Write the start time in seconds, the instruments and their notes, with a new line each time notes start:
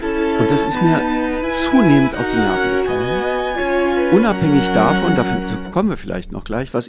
0.00 cello C#4, viola E4, violin A4 A5
0.69 viola B3, cello D#4, violin B4
1.41 viola E4, cello E4, violin G#5
2.12 cello D#4, viola F#4, violin A#4 F#5
2.50 cello C#4
2.84 cello B3, violin D#5 G#5
3.54 cello C#4, viola F4, violin C#5
3.95 violin B4
4.28 cello F#3, viola C#4, violin A#4 F#5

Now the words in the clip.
Und das ist mir zunehmend auf die Nerven gefallen. Unabhängig davon, dafür kommen wir vielleicht noch gleich, was